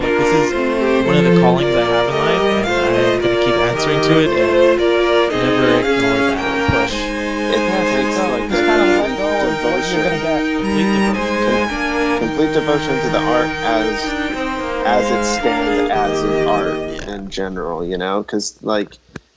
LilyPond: <<
  \new Staff \with { instrumentName = "violin" } { \time 4/4 \tempo 4 = 113 ais'4 c''2 d''4 | dis''4 f''8 dis''8 d''4 dis''4 | c''4 d''4 dis''4 f''4 | g''4 gis''2. |
f''4 g''2. | ais''4 gis''2 g''4~ | g''1 | f''2 dis''2 | }
  \new Staff \with { instrumentName = "violin" } { \time 4/4 f'4. g'8 a'4 ais'4~ | ais'4 c''4 ais'2 | c''4 ais'4 gis'2 | ais'4 c''2. |
ais'1~ | ais'4 c''4 ais'2~ | ais'2. c''4~ | c''4 ais'8 gis'8 g'2 | }
  \new Staff \with { instrumentName = "viola" } { \time 4/4 d'4 c'4 f'2 | g'4 f'2 g'4 | f'2 dis'4 cis'4~ | cis'4 dis'2. |
f'4 dis'2.~ | dis'2 d'4 dis'4~ | dis'1~ | dis'4 d'4 ais2 | }
  \new Staff \with { instrumentName = "cello" } { \time 4/4 ais4 a4 f4 ais4 | a8 g8 a4 ais4 dis4 | a4 ais4 c'4 cis'4 | ais4 gis2. |
d'4 dis'2. | g4 gis4 ais4 dis4~ | dis2 dis'8 d'8 c'8 ais8 | gis4 ais4 dis2 | }
>>